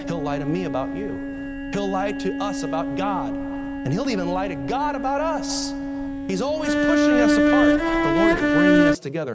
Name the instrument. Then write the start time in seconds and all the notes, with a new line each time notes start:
cello
0.00 C#4
6.64 D4
7.78 E4
8.39 D4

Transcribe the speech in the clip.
He'll lie to me about you. He'll lie to us about God, and he'll even lie to God about us. He's always pushing us apart. The Lord is bringing us together.